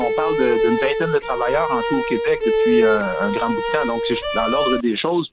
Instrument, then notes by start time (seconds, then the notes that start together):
violin
0.00 A4
1.21 A#4
2.40 A4
3.01 A#4
4.21 D5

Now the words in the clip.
on parle d'une vingtaine de travailleurs en tout au Québec depuis un, grand bout de temps. Donc c'est dans l'ordre des choses.